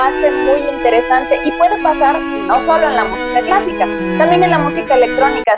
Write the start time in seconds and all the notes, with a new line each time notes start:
0.00 D#4 F#4 B4 A5
0.59 E4 G#5
1.79 C#4 C#5
2.50 A3 F#5
3.10 B3 D#4 B4
3.38 A3
3.67 G#3 E4 G#5
3.99 F#3
4.27 E3
4.72 A3
4.85 B3 D#4 F#5
5.17 A4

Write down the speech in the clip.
hace muy interesante y puede pasar, y no solo en la música clásica, también en la música electrónica.